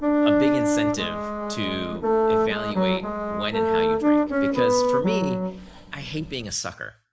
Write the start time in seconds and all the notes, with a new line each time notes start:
0.00 D4
0.97 G#3
2.01 A3
2.48 G#3
2.74 F#3
3.02 G#3
3.52 A3
4.00 D4
4.29 C#4
4.53 B3
5.02 F#3